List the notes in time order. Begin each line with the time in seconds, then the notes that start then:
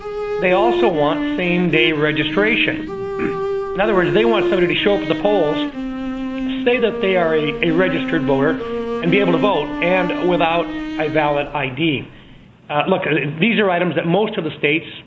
0.00 G#4
0.49 F4
0.93 D4
1.43 D#4
1.70 F4
1.93 D#4
2.87 G4
3.82 F4
4.75 D#4
5.23 D4
5.73 C4
6.71 A#3
7.65 C4
8.58 A#3
9.03 C4
9.52 D4
10.50 D#4